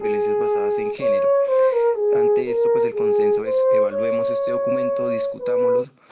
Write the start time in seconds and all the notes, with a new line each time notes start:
0.00 G#4
0.98 C#5
1.47 C5
1.71 A#4
1.94 G#4
2.45 A#4
2.92 G#4
3.44 C5
3.90 C#5
5.39 B4